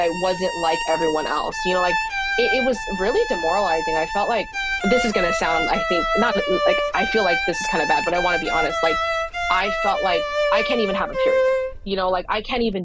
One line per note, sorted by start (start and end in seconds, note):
0.00 1.50 A#5
1.51 2.09 A5
2.09 2.69 G5
2.74 4.52 A5
4.52 4.80 G5
4.80 5.10 F5
5.12 5.42 E5
5.42 5.72 F5
5.74 6.31 E5
6.31 6.91 D5
6.93 7.52 G5
7.52 8.12 A5
8.14 8.44 G5
8.44 8.69 F5
8.69 9.29 E5
9.33 9.63 F5
9.64 9.93 E5
9.93 11.12 D5
11.12 11.72 C5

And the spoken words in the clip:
I wasn't like everyone else. You know, like it, it was really demoralizing. I felt like this is going to sound, I think, not like I feel like this is kind of bad, but I want to be honest. Like I felt like I can't even have a period. You know, like I can't even